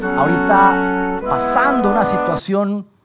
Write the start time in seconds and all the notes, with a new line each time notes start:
0.00 F#3 C#4 F#4 A4
1.20 G#3 B3 E4 B4
1.81 D4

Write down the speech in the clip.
ahorita pasando una situación